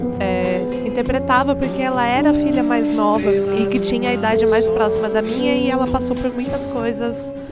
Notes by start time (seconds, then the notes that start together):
0.00 B3
1.07 C#4
2.15 D4
3.21 G3
4.29 A3
5.36 B3
6.42 C#4